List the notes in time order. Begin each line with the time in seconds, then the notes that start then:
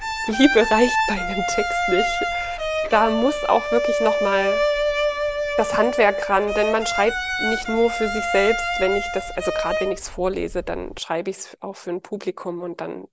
0.00 A5
0.32 G5
0.59 A5
1.16 F5
2.58 D#5
2.90 D5
6.47 D#5
6.81 F5
7.06 F#5
7.64 F5
9.39 D#5